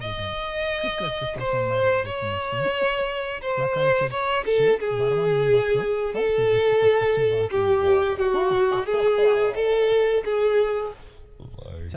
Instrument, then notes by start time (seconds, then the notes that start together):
violin
0.00 D#5
1.39 C5
2.05 C#5
3.42 C5
4.10 C#5
4.45 A4
4.79 G#4
6.13 A4
7.50 G4
8.18 F#4
8.85 G#4
9.55 A4
10.25 G#4